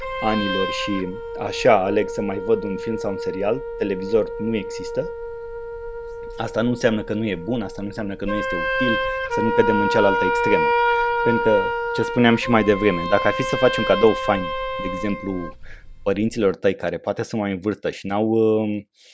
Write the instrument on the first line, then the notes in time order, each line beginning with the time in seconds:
oboe
0.00 C5
1.02 A#4
8.27 C5
9.30 A#4
12.41 C5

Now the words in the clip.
anilor și așa aleg să mai văd un film sau un serial, televizor nu există. Asta nu înseamnă că nu e bun, asta nu înseamnă că nu este util, să nu cădem în cealaltă extremă. Pentru că, ce spuneam și mai devreme, dacă ar fi să faci un cadou fain, de exemplu, părinților tăi care poate să mai în vârstă și n-au uh,